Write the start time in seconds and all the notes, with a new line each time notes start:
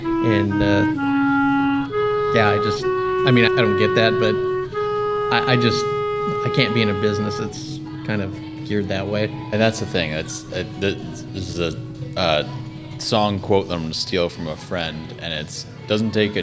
0.00 E4
0.46 D#4
0.93 C#4
1.89 G#4
2.79 F#4
4.71 G#4
7.50 D#4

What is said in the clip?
and uh, yeah i just i mean i don't get that but I, I just i can't be in a business that's kind of geared that way And that's the thing. That's uh, this is a uh, song quote that I'm going to steal from a friend, and it's doesn't take a